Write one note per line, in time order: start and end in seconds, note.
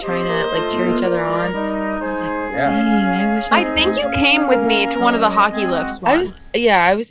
0.00 0.27 C4
0.00 0.50 G4
0.00 1.01 C5
0.00 1.00 D#5
0.27 0.51 A#3
0.51 1.01 A3
0.51 1.51 F4
1.01 1.27 A#3
1.01 2.01 A#4
1.01 1.51 D5
1.27 1.51 G#3
1.51 2.00 G3
1.51 2.50 D#4
1.51 2.00 D#5
2.00 2.49 G#3
2.00 4.47 G#4
2.00 2.50 C5
2.50 2.99 C#3
2.50 3.49 C#4
2.50 3.51 F5
2.99 3.49 C#4
3.49 3.98 C4
3.49 3.99 D#4
3.49 4.00 D#5
3.99 4.49 C#4
3.99 5.48 C#4
3.99 4.98 F5
4.47 4.98 A#3
4.47 5.46 A#4
4.98 5.47 F#3
4.98 5.97 D#5
5.48 5.97 G#3
5.48 5.98 C4
5.48 5.73 G#4
5.73 5.97 F#4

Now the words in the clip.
trying to like cheer each Mhm. other on. I was like, yeah. dang, I wish I, I think you came with me to one of the hockey lifts I was yeah, I was